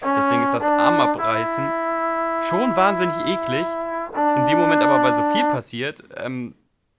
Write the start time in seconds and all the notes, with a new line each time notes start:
0.03 C#4
0.60 D4
1.18 E4
4.15 D4